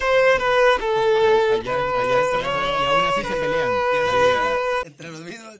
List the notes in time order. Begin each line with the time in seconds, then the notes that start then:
0.00 C5
0.38 B4
0.80 A4
1.65 B4
2.43 C#5
3.23 B4